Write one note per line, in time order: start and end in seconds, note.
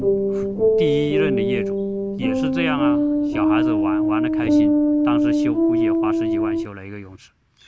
0.00 0.56 G3
0.58 1.10 A3
1.10 2.21 G3
2.22 2.76 C4
2.76 3.32 D4
3.32 4.43 D#4
4.45 5.54 D4
5.54 6.65 E4